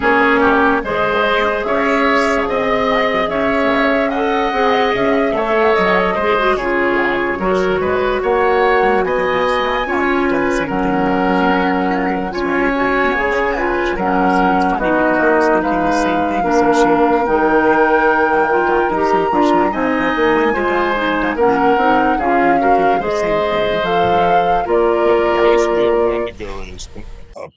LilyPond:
<<
  \new Staff \with { instrumentName = "flute" } { \time 4/4 \tempo 4 = 73 cis''4 dis''4 e''4 dis''4 | e''4 fis''4 e''4 dis''4 | cis''2 fis''4 gis''4~ | gis''4 fis''2 gis''4~ |
gis''4 fis''4 dis''4 f''4~ | f''4 g''2 ais''4 | gis''2 fis''4 f''4 | dis''4 f''4 d''2 | }
  \new Staff \with { instrumentName = "oboe" } { \time 4/4 gis'8 g'8 c''4 cis''4 dis''4 | cis''4 dis''4. cis''4 c''8 | gis'4 ais'8 b'8 cis''4 dis''4 | cis''8 b'8 ais'2 cis''4~ |
cis''8 b'8 ais'4 fis'4 b'4 | ais'1 | dis''4 c''4 ais'4 gis'8 ais'8 | c''2 ais'2 | }
  \new Staff \with { instrumentName = "clarinet" } { \time 4/4 cis'4 gis'2.~ | gis'4 a'8 gis'4 a'4 gis'16 fis'16 | f'4 fis'2. | f'4 cis'2 f'8 fis'8 |
gis'8 f'8 cis'4 dis'2 | d'4 dis'4. f'8 g'8 f'8 | dis'4 f'8 dis'8 cis'8 dis'8 f'8 fis'8 | gis'4 a'4 f'2 | }
  \new Staff \with { instrumentName = "bassoon" } { \time 4/4 ais4 gis4 cis'4 c'4 | cis'4. c'8 cis'8 a8 fis8 gis8 | cis4 fis8 gis8 ais4 b4 | cis'4 fis2 cis'4 |
cis4 fis4 b8 ais8 gis4 | ais4 dis2 dis'8 d'8 | c'8 ais8 gis4 ais8 c'8 cis'4 | gis4 f4 ais2 | }
>>